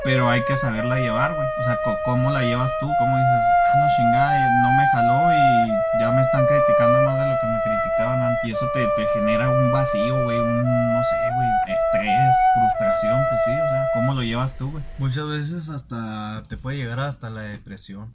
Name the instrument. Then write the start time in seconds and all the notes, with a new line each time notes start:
flute
0.00 C#5
0.74 D#5
2.86 F5
4.25 G5
4.95 F5
5.66 E5
6.36 D5
7.06 E5
8.52 D5
10.63 E5
11.29 F#5
11.67 E5
12.04 F#5
12.73 E5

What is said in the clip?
Pero hay que saberla llevar, güey. O sea, ¿cómo la llevas tú? ¿Cómo dices, ah, la chingada, eh, no me jaló y ya me están criticando más de lo que me criticaban antes? Y eso te, te genera un vacío, güey, un, no sé, güey, estrés, frustración, pues sí, o sea, ¿cómo lo llevas tú, güey? Muchas veces hasta te puede llegar hasta la depresión.